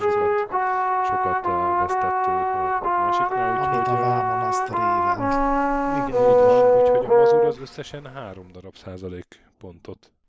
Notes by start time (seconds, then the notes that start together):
0.00 G#4
0.52 F#4
1.43 F4
1.88 F#4
2.84 F4
3.30 F#4
4.72 F4
5.17 C#4
6.10 B3
7.07 A#3